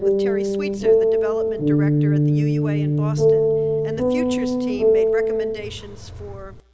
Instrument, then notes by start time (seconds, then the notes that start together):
tuba
0.00 G3
0.82 A3
1.59 D3
3.17 A3
3.97 B3
4.79 A3